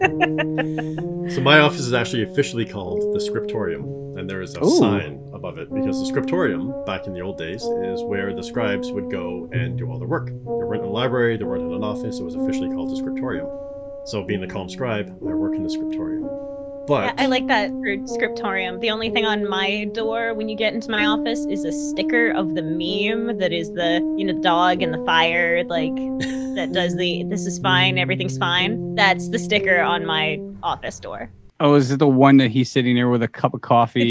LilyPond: \new Staff \with { instrumentName = "tuba" } { \time 4/4 \tempo 4 = 63 dis4 f4 fis4 gis4 | cis2 c'4 cis'4 | ais4 b4 b,4 ais4 | b4 c'4 cis'4 fis4 |
dis'4 cis'4 c'4 ais4 | gis4 cis'4 d'4 dis'4 | gis4 dis'4 b4 c'4 | f4 c4 f4 g4 | }